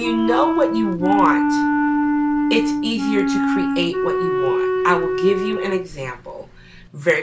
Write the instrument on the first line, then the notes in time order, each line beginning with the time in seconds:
clarinet
0.00 E4
0.97 D4
2.93 C#4
3.89 F#4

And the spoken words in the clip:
you know what you want, it's easier to create what you want. I will give you an example very